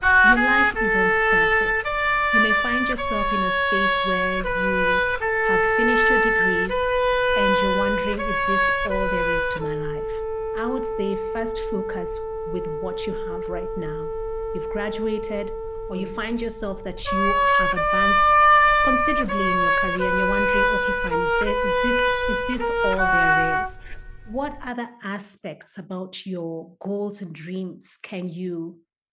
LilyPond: \new Staff \with { instrumentName = "oboe" } { \time 4/4 \tempo 4 = 81 fis'8 gis'8 a'4. d''4. | cis''2 b'4 a'4~ | a'4 b'2 cis''4 | b'4 a'2.~ |
a'1~ | a'2. cis''4 | d''2 cis''4 b'4~ | b'8 ais'8 b'4. ais'8 fis'4 | }